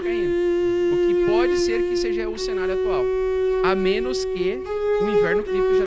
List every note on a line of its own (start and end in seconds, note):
0.00 2.34 F4
2.36 4.65 F#4
4.65 5.43 G#4
5.46 5.85 F#4